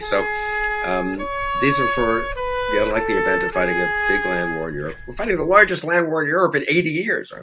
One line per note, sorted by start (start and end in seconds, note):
0.00 1.18 G#4
1.18 2.35 C#5
2.35 2.94 B4
2.94 3.52 A4
3.52 4.70 G#4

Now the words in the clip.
So, um, these are for the unlikely event of fighting a big land war in Europe. We're fighting the largest land war in Europe in 80 years.